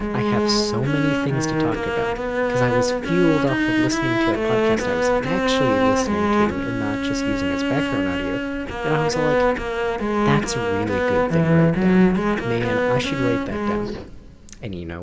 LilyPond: \new Staff \with { instrumentName = "cello" } { \time 4/4 \tempo 4 = 138 gis2 cis'4 dis4 | ais4 b2 cis'4 | dis'4 e'4 a4 b4 | c'2 gis4 cis'4~ |
cis'1 | ais4 b4 ais4 gis4 | ais4 b4 e4 fis4 | gis8 ais8 b4 cis'4 gis4 | }